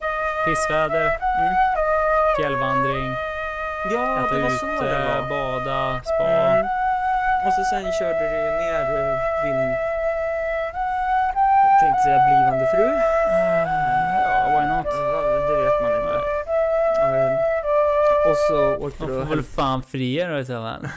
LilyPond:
\new Staff \with { instrumentName = "flute" } { \time 4/4 \tempo 4 = 102 dis''4. e''8 fis''4 dis''4 | cis''4 dis''2.~ | dis''2~ dis''16 e''4 fis''8.~ | fis''4~ fis''16 e''2~ e''8.~ |
e''2~ e''16 fis''4 g''8.~ | g''16 fis''4 e''2 fis''8.~ | fis''4~ fis''16 d''2~ d''8. | e''2 d''2 | }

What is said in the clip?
Pissväder, Mm. fjällvandring, Ja, äta det var ute, så det var. bada, spa. Mm. Och så sen körde du ju ner eh, din... Tänkte säga blivande fru. Ja, why not? Eh, va- Det vet man inte. Nej. Eh, Och så åkte Man du får och väl fan fria dig så väl.